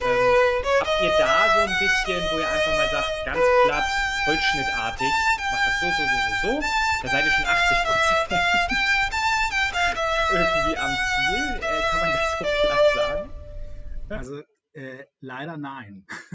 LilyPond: \new Staff \with { instrumentName = "violin" } { \time 4/4 \tempo 4 = 145 b'4. cis''8 dis''4 e''4 | fis''4 dis''2. | b'4 g''2. | a''4 g''2. |
a''4 g''4 f''4 e''4 | f''4 g''4 a''4 g''8 f''8 | e''2 fis''2 | e''2 d''2 | }